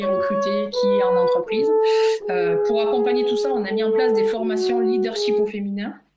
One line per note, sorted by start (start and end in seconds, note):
0.00 0.70 C#5
0.73 1.46 B4
1.46 2.20 A4
2.20 3.67 G#4
3.67 4.37 A4
4.37 5.11 F#4
5.11 5.48 G#4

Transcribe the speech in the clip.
est recruté, qui est en entreprise. Euh, pour accompagner tout ça, on a mis en place des formations leadership au féminin,